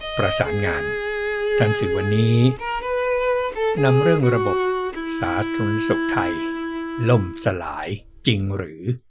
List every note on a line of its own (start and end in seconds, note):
0.00 0.44 D#5
0.44 2.57 G#4
2.59 2.81 A#4
2.81 3.52 B4
3.55 3.76 A4
3.76 4.22 G#4
4.22 4.93 F#4
4.95 7.54 E4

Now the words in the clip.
ประสานงานทันสื่อวันนี้นำเรื่องระบบสาธารณสุขไทยล่มสลายจริงหรือ